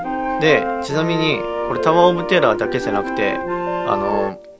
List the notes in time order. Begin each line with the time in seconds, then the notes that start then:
0.00 C4 D#4 C5 G5
0.43 A3 C4 F5
0.87 F3 F4 A4 D#5
1.28 A#3 A#4 D5
1.74 A3 C5
2.13 A#3 A#4 D5
2.60 B3 G4 G5
2.79 D4
3.00 C4 E4 C5
3.43 F3 F4 A5
3.89 G3 D5
4.09 A3 C#5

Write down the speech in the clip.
でちなみにこれタワー・オブ・テラーだけじゃなくてあの